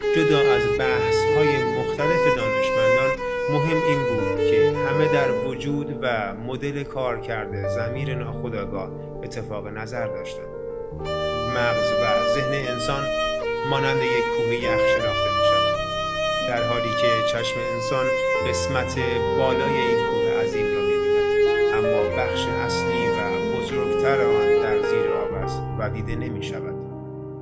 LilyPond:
\new Staff \with { instrumentName = "violin" } { \time 4/4 \tempo 4 = 76 gis'4 a'4. b'8 c''4 | b'4. a'8 b'4 a'4~ | a'1~ | a'2 d''2 |
dis''4 ais'4. c''8 d''4 | dis''4 d''4 c''2 | ais'2 gis'2 | ais'2 gis'2 | }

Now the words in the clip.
جدا از بحث های مختلف دانشمندان مهم این بود که همه در وجود و مدل کار کرده زمیر ناخودآگاه اتفاق نظر داشتند. مغز و ذهن انسان مانند یک کوه یخ شناخته می شود. در حالی که چشم انسان قسمت بالای این کوه عظیم را می بیند. اما بخش اصلی و بزرگتر آن در زیر آب است و دیده نمی شود.